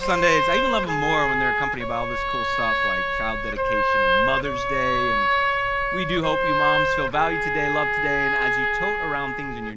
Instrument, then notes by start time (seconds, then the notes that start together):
oboe
0.00 C5
0.87 G#4
1.79 C#5
3.56 C5
4.43 C#5
6.22 C5
7.12 G#4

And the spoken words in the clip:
Sundays. I even love them more when they're accompanied by all this cool stuff like child dedication and Mother's Day. And we do hope you moms feel valued today, loved today. And as you tote around things in your